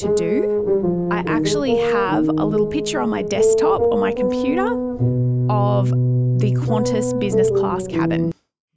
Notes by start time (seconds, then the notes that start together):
0.01 G#3
0.66 G3
0.82 F3
1.25 D#3
1.44 G#3
1.67 A#3
2.08 D#3
2.49 G#3
3.35 A3
3.78 A#3
4.15 B3
4.99 B2
6.67 B3
7.31 A3
7.49 G3
7.70 F#3
7.92 E3